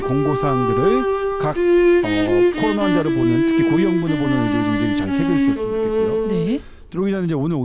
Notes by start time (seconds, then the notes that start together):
0.00 G4
1.55 F4
2.03 D#4
2.27 F4
2.54 D#4
2.79 D4
3.04 E4
4.06 D4
5.07 C#4
5.56 A3